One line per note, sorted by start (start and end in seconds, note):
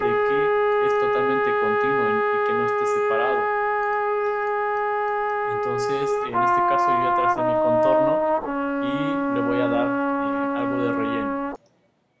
0.00 6.29 G#4
6.33 7.36 F4
7.36 8.41 D#4
8.44 11.56 C#4